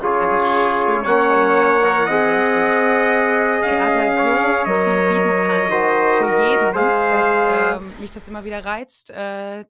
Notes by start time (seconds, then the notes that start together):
0.00 C#3 F4 G#4 C#5
1.02 A#3 C#4 C#5 F#5
1.82 A#4
2.05 C4 G#4 D#5
3.61 C#4 F5
4.16 C#5
4.64 F#3 A#4 D#5
5.68 D#3 F#4 C5
6.22 A#4
6.73 G#3 G#4 C5 F5